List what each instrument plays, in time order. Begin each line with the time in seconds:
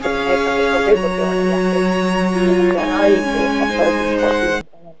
0.00 cello C#4, viola G#4, violin C#5 F5
0.94 cello F#3, viola F#4, violin A#5
2.33 viola F4
2.77 cello G#3, viola D#4, violin G#5
3.23 viola C#4
3.69 viola D#4, violin C5
4.18 violin F#5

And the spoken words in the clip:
terminé dejando el hockey porque, bueno, el básquet me apasionaba y quería estar todo el tiempo así,